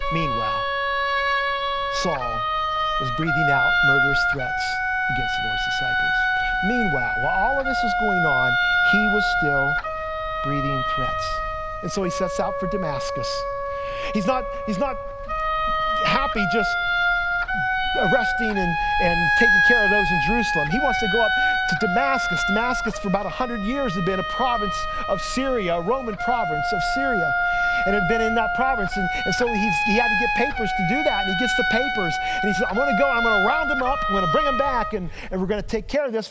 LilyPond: \new Staff \with { instrumentName = "oboe" } { \time 4/4 \tempo 4 = 55 cis''2 dis''4 f''4 | fis''2. f''4~ | f''4 dis''2 cis''4~ | cis''2 dis''4 f''4 |
fis''4 gis''2 fis''4 | f''4 dis''2. | f''2~ f''8 fis''8 gis''4 | fis''2 f''4 dis''4 | }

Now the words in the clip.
Meanwhile, Saul was breathing out murderous threats against the Lord's disciples. Meanwhile, while all of this was going on, he was still breathing threats. And so he sets out for Damascus. He's not, he's not happy just arresting and, and taking care of those in Jerusalem. He wants to go up to Damascus. Damascus, for about 100 years, had been a province of Syria, a Roman province of Syria, and it had been in that province. And, and so he's, he had to get papers to do that. And he gets the papers, and he says, I'm going to go, I'm going to round them up, I'm going to bring them back, and, and we're going to take care of this.